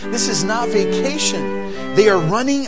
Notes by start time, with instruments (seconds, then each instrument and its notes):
0.00 cello G3, viola B3, violin D4 G4
0.58 cello F#3, viola A3, violin A4
1.13 cello G3, violin B4
1.20 viola G3
1.74 cello C3, violin C4 E5
2.00 viola A3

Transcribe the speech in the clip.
This is not vacation. They are running